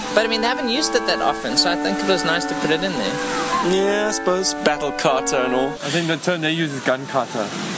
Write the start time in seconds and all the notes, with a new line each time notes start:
0.00 B3 D4 B4 G5
0.70 A3 E4 C#5
1.43 D4 A4 F#5
2.17 C#4
2.90 B3 B4 G5
3.60 C#4 E4 A4
4.34 D4 F#5
4.73 B4
5.03 A#3 C#4 C#5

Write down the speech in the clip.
But I mean, they haven't used it that often, so I think it was nice to put it in there. Yeah, I suppose Battle Carter and all. I think the term they use is gun kata.